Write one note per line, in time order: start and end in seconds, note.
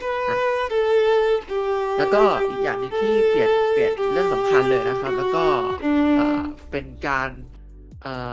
0.00 0.69 B4
0.69 1.41 A4
1.48 2.90 G4
2.90 3.97 A4
3.97 5.05 G4
5.06 5.78 F#4
5.81 6.53 D4